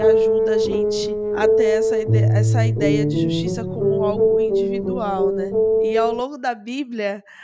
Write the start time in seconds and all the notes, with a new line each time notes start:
0.00 A3
0.70 G#3
1.39 A3
2.06 A2
2.78 D3
3.13 E3
3.44 F#3
3.79 G3
4.16 A3
4.49 G3
4.84 F#3
5.17 G3
5.51 A3